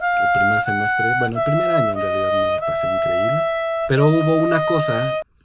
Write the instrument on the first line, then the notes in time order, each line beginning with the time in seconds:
clarinet
0.00 F5
0.64 F#5
1.34 E5
1.94 D#5
2.59 E5
3.96 D#5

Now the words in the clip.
El primer semestre, bueno, el primer año en realidad me lo pasé increíble. Pero hubo una cosa